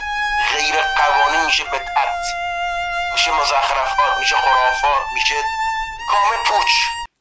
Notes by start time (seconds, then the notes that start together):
0.00 G#5
0.51 G5
1.64 F5
3.80 G5
4.93 A5
5.99 A#5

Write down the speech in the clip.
غیر قوانین میشه بدعت میشه مزخرفات میشه خرافات میشه کامل پوچ.